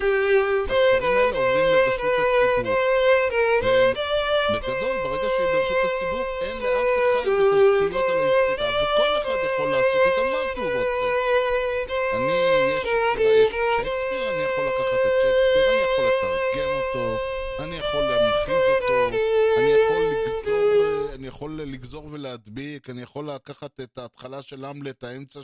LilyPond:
\new Staff \with { instrumentName = "violin" } { \time 4/4 \tempo 4 = 91 g'4 c''8 b'8 c''4 b'4 | c''4 ais'8 c''8 d''4 c''4~ | c''2 b'4 g'4 | c''4 d''4 c''2 |
b'2 c''4. ais'8 | a'8 ais'8 c''2.~ | c''2. d''4 | c''8 b'8 a'2 gis'4 | }